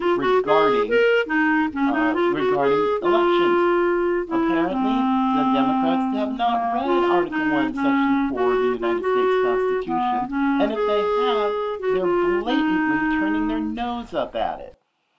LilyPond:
\new Staff \with { instrumentName = "clarinet" } { \time 4/4 \tempo 4 = 140 f'8 fis'8 gis'4 ais'4 dis'4 | cis'8 dis'8 f'8 fis'8 gis'4 f'4~ | f'2 e'4 c'4~ | c'2. ais4 |
f'4 dis'4 cis'4. fis'8~ | fis'8 f'8 fis'2 b4 | cis'4 gis'2~ gis'8 fis'8 | f'4 dis'2. | }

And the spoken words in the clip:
regarding uh, regarding elections. Apparently, the Democrats have not read Article 1, Section 4 of the United States Constitution, and if they have, they're blatantly turning their nose up at it.